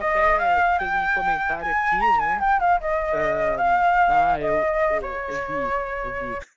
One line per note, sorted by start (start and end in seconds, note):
0.00 0.39 D#5
0.39 0.78 F5
0.78 1.58 G5
1.60 2.00 G#5
2.00 2.19 A#5
2.19 2.39 G#5
2.40 2.60 G5
2.60 2.80 F5
2.80 3.57 D#5
3.57 4.37 F5
4.40 5.00 D#5
5.02 6.42 C#5